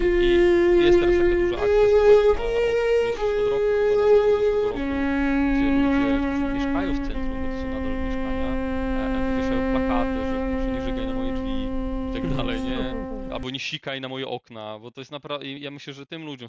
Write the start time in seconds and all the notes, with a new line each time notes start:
0.00 F4
1.57 G#4
2.37 A#4
3.17 G#4
4.74 C#4
7.12 C4